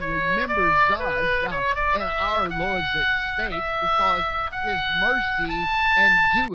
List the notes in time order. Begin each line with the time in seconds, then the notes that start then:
0.00 C#5
0.47 D5
0.99 B4
1.50 C#5
1.75 D5
1.99 E5
2.50 F#5
3.50 E5
4.51 F#5
5.49 A5